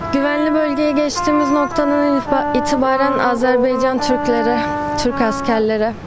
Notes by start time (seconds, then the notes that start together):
0.00 E4
1.15 F4
1.71 E4
2.25 D4
2.83 C4
3.41 B3
3.68 C4
3.98 D4
5.07 C#4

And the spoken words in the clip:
Güvenli bölgeye geçtiğimiz noktadan itibaren Azerbaycan Türkleri Türk askerleri